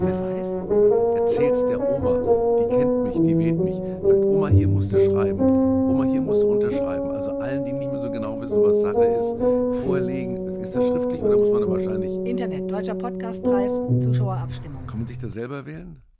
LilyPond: \new Staff \with { instrumentName = "tuba" } { \time 4/4 \tempo 4 = 134 fis4. gis8 ais4 b4 | cis'8 b8 ais4 b4 e4 | fis4 g4 g,4 g4 | c'2 gis4 cis'4~ |
cis'2. gis4 | ais4 b4 fis2 | b4 gis4 fis2~ | fis2 b4 b,4 | }